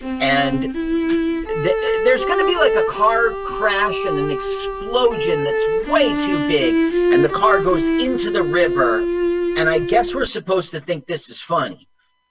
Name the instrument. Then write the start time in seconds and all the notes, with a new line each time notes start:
viola
0.01 C4
0.74 E4
1.45 A4
2.18 G4
2.55 A4
2.93 G4
5.11 A4
5.85 D4
6.60 E4
6.91 F4
7.29 G4
7.70 E4
8.06 F4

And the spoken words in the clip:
and th- there's going to be like a car crash and an explosion that's way too big, and the car goes into the river. And I guess we're supposed to think this is funny.